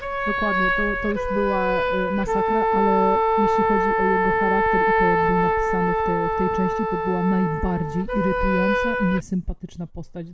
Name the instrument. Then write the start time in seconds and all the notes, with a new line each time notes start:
oboe
0.00 C#5
1.15 B4
2.26 A4
8.07 B4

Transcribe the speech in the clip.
Dokładnie, to, to już była y, masakra, ale jeśli chodzi o jego charakter i to, jak był napisany w, te, w tej części, to była najbardziej irytująca i niesympatyczna postać